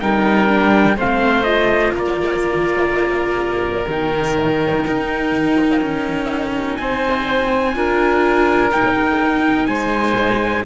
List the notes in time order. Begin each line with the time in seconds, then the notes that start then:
0.00 G3 D#4 A#4 G5
0.47 D4
0.96 A3 C4 C5 F5
1.43 F4 D#5
1.92 A#3 A#4 D5
3.87 D#3 D#4 G5
4.87 D#4
5.81 C#4
6.76 C4 C5 G#5
7.74 D4 F4 A#4
8.70 D#4 G5
9.66 G#3 C5 G#5